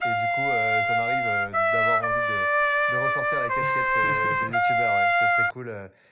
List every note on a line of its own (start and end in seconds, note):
0.00 1.50 F5
1.52 2.01 E5
2.01 3.49 D5
3.49 4.49 C5
4.52 5.50 F5